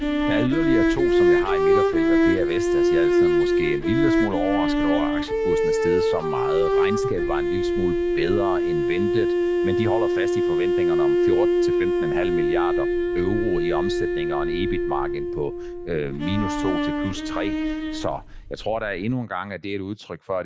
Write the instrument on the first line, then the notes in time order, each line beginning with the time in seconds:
viola
0.00 D4
0.50 E4
0.97 F4
1.46 G4
1.92 E4
2.37 F4
3.83 E4
4.31 D4
5.27 A4
6.20 G4
7.16 F4
16.19 D4
17.16 D#4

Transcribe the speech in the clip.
Der er yderligere to, som jeg har i midterfeltet, og det er Vestas. Altså, jeg er altså måske en lille smule overrasket over, at aktiekursen er steget så meget. Regnskabet var en lille smule bedre end ventet, men de holder fast i forventningerne om 14-15,5 milliarder euro i omsætning og en EBIT-margin på øh, minus 2 til plus 3. Så jeg tror, der er endnu en gang, at det er et udtryk for, at